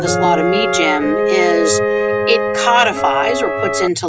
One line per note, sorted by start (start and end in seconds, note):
0.00 0.48 F3
0.00 3.88 G#4
0.00 0.99 C#5
0.00 0.99 F5
0.51 0.99 F#3
0.99 2.92 G#3
0.99 2.94 C5
0.99 2.93 D#5
2.92 3.88 C#4
2.92 3.88 C#5
2.92 3.88 E5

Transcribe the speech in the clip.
this law to me, Jim, is it codifies or puts into